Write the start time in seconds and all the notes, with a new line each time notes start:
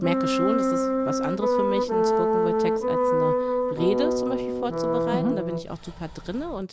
0.00 C4
1.38 B3
1.87 A3
2.80 B3
3.75 B2
4.68 E3